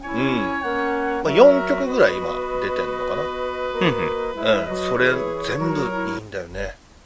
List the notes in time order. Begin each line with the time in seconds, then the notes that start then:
0.00 C#4 E4 C#5 G#5
0.61 A#3 C#4 F#5
1.23 F#3 F#4 A#4 E5
1.86 B3 B4 D#5
3.72 A#3
4.34 G#3 E4 E5
4.66 F#3 F#4 D#5
4.94 E3 G#4 C#5
5.58 F#3 F#4 A#4
5.91 E4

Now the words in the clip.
うん、まあ、4曲ぐらい今出てんのかな。うんうん。うん。それ全部いいんだよね。